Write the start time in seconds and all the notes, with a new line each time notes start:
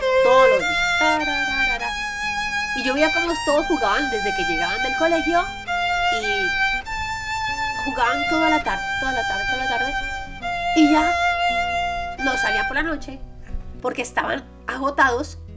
0.00 C5
0.59 F5
1.19 G5
1.79 G#5
2.96 G5
3.29 A#5
3.57 G5
5.67 F5
6.21 G5
6.85 A5
8.04 F5
8.65 G5
10.41 F5
12.17 G5